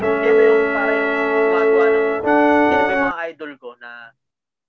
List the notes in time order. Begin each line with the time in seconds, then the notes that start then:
0.00 A3 C#4 A4 E5
2.23 D4 F#5
2.69 C#4
2.91 C#4